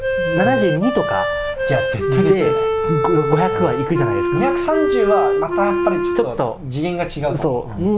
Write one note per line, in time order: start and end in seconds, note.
0.00 0.78 C5
0.80 1.56 D5
1.56 1.95 C5
1.98 2.37 G4
2.37 3.92 A4
3.92 4.69 F4
4.69 5.47 G4
5.48 6.26 F4